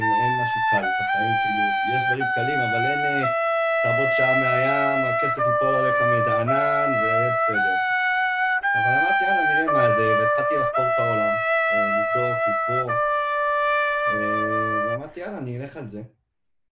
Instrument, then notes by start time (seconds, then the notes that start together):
trumpet
0.00 A5
0.82 F#5
1.08 G5
2.19 F#5
3.22 E5
5.37 D5
6.46 E5
7.53 F#5
8.62 G5
9.66 D5
10.73 E5
12.88 D5